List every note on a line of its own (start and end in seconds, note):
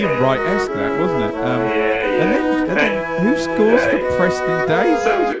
0.00 0.67 G#3
0.00 0.34 G#4
0.00 0.34 B4
0.00 0.66 D#5
0.35 0.66 F#4
0.35 0.66 A#4
0.66 1.00 C#4
0.66 2.00 E4
0.66 1.32 G#4
0.66 1.33 E5
1.00 1.32 B3
1.32 1.98 A3
1.32 1.98 C#5
1.32 2.66 F#5
1.99 2.66 B3
1.99 2.66 D#4
1.99 5.33 B4
2.66 3.98 E3
2.66 4.00 E4
2.66 3.99 G#5
3.98 4.64 B3
3.98 4.67 F#4
3.98 4.65 D#5
4.65 5.01 A#3
4.65 5.33 G#4
4.65 5.32 F5
5.01 5.33 G#3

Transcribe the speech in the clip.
Ian Wright esque that, wasn't it? Um, yeah, yeah. And then, and then who scores for Preston Dave? so